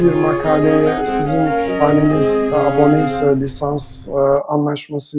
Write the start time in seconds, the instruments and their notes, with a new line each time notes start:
0.00 tuba C#3, viola F4 G#4, flute C#5
0.43 tuba C4, viola D#4, flute D#5
0.62 tuba A#3, viola C#4
0.82 tuba C4, viola D#4, flute F#5
1.04 tuba G#3, viola C4
1.26 viola C#4, tuba C#4, flute F5
1.45 tuba A#3, viola A#4
1.66 tuba F#3, flute D#5
1.89 tuba D#3
2.09 tuba G#3, viola C4 G#4
2.50 tuba C#3, viola C#4, flute F5
2.95 viola C4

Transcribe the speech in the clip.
bir makaleye sizin kütüphaneniz abone ise, lisans anlaşması